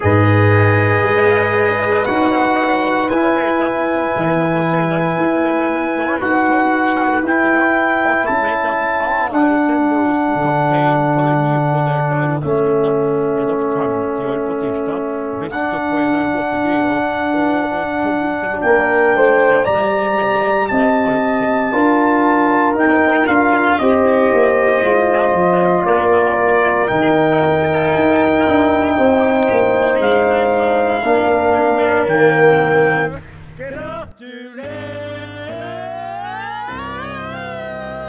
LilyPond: <<
  \new Staff \with { instrumentName = "trumpet" } { \time 4/4 \tempo 4 = 58 dis''2 fis''4 gis''4~ | gis''2 fis''4 g''4 | a''4 fis''2. | e''2. fis''4~ |
fis''2 g''4 ais''4 | a''2 g''8 f''8 dis''4~ | dis''4 d''4 g''2~ | g''4 f''2 g''4 | }
  \new Staff \with { instrumentName = "horn" } { \time 4/4 b'1~ | b'1 | a'1~ | a'1~ |
a'2 ais'8 c''8 d''4 | dis''4 ais'2 c''4~ | c''4 ais'2. | c''2 ais'2 | }
  \new Staff \with { instrumentName = "trombone" } { \time 4/4 gis'2 fis'4 e'4~ | e'2 fis'4 e'4~ | e'4 d'2. | cis'2. d'4~ |
d'2. g'4~ | g'4 f'4 dis'8 f'8 g'4 | f'2 dis'2~ | dis'2 d'4 ais4 | }
  \new Staff \with { instrumentName = "tuba" } { \time 4/4 gis,4 gis4 dis'4 e'4 | e4 e'4 dis'4 e'4 | cis'4 d'4 d2 | a2. d'4~ |
d'2 ais8 a8 g4 | c'4 d'4 dis'8 d'8 c'8 ais8 | gis8 f8 ais4 dis4 dis'8 d'8 | c'8 ais8 gis4 ais4 dis4 | }
>>